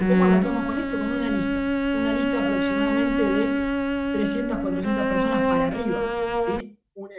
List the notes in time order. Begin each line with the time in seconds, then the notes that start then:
0.00 F#3
0.42 C#4
4.84 C4
5.72 A#3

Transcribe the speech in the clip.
¿Cómo arrancamos con esto? Con una lista. Una lista aproximadamente de 300, 400 personas para arriba. ¿sí?